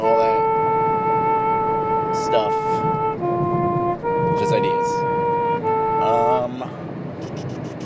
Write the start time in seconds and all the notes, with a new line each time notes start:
0.00 A4
3.15 F4
4.02 A#4
5.60 A4